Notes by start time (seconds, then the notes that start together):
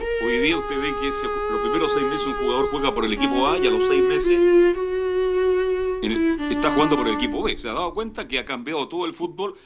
0.00 A#4
0.50 G#4
3.16 C#4
3.46 F#4
4.23 F4
4.74 F#4
6.13 E4
6.37 D4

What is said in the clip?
Hoy día usted ve que se- los primeros seis meses un jugador juega por el equipo A y a los seis meses el- está jugando por el equipo B. ¿Se ha dado cuenta que ha cambiado todo el fútbol?